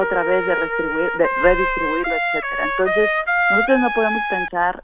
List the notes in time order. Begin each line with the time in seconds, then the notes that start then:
0.00 A#4
1.22 C5
2.03 F5
2.42 C#5
2.85 D#5
3.26 F5
3.67 G#5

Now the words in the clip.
otra vez de, de redistribuirlo, etcétera? Entonces, nosotros no podemos pensar